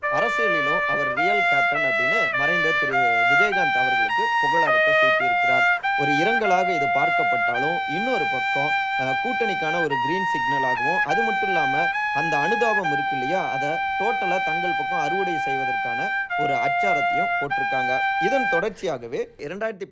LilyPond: \new Staff \with { instrumentName = "trumpet" } { \time 4/4 \tempo 4 = 103 d''2 f''4 e''4 | d''4 f''4 g''4 ais''4 | dis''4 f''4 g''4 f''4~ | f''4 g''2.~ |
g''4 ais''4. gis''8 g''4~ | g''8 gis''4. g''2~ | g''1 | f''2 g''2 | }